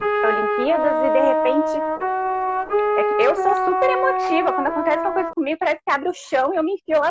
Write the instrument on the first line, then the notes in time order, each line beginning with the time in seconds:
trombone
0.00 G#4
0.68 D#4
2.00 F#4
2.69 G#4
3.35 F#4
4.67 E4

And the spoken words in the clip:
Olimpíadas, e de repente. É que eu sou super emotiva. Quando acontece uma coisa comigo, parece que abre o chão e eu me enfio lá